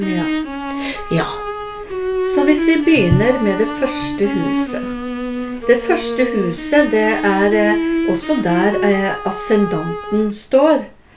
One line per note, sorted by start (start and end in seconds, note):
0.01 0.44 D#4
0.44 0.91 C#4
0.94 1.88 G#4
1.90 2.57 F#4
2.57 2.81 E4
2.81 4.22 D4
4.22 4.66 C#4
4.66 5.60 B3
5.61 6.55 A#3
6.57 7.50 D#4
7.50 8.20 E4
8.22 8.45 D#4
8.45 8.68 E4
8.69 8.91 F#4
8.91 10.30 G#4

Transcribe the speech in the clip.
Ja. Ja. Så hvis vi begynner med det første huset Det første huset, det er eh, også der eh, ascendanten står.